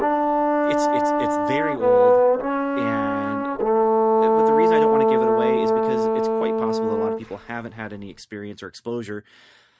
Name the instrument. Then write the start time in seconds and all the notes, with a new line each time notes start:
trombone
0.00 D4
1.78 B3
2.39 C#4
3.61 A3